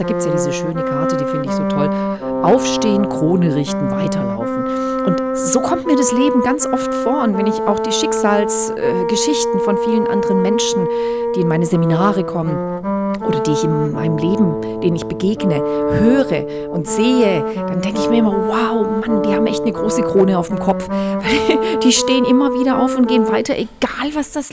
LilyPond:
\new Staff \with { instrumentName = "bassoon" } { \time 4/4 \tempo 4 = 82 f4 c'4 g4 c4~ | c4 g4 c'2 | b4 c'4 a2 | ais1 |
e4 f8 g8 a4 a,4~ | a,4 d2 a4 | fis8 d8 a4 d4 e4 | fis8 g8 a4 b4 c'8 a8 | }